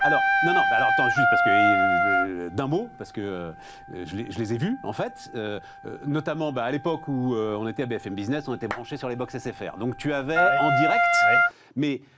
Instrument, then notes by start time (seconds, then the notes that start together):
trumpet
0.00 G5
1.15 F5
2.28 G5
10.34 F5